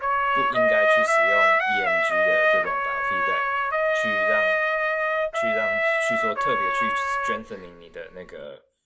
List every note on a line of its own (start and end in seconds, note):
0.00 0.53 C#5
0.54 1.07 D#5
1.07 1.60 E5
1.60 1.85 F#5
1.85 2.10 E5
2.10 2.64 D#5
2.65 3.71 C#5
3.71 5.30 D#5
5.33 6.35 E5
6.35 7.41 C#5